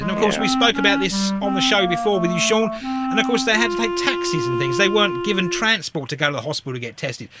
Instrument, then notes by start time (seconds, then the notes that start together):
clarinet
0.00 G#3
0.35 C4
0.71 C#4
1.07 G3
1.41 C4
1.75 A#3
2.10 A3
2.80 C4
3.52 F4